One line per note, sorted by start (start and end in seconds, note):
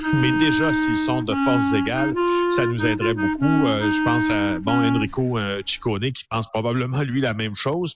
0.00 1.26 D#4
1.27 1.90 C#4
1.92 2.13 D#4
2.13 2.75 F4
2.75 2.96 D#4
2.98 3.14 F4
3.14 3.35 D#4
3.38 3.77 C#4
3.77 4.61 D#4
4.63 5.05 C#4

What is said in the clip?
Hmm. Mais déjà, s'ils sont de forces égales, ça nous aiderait beaucoup. Euh, je pense à bon Enrico euh, Ciccone qui pense probablement lui la même chose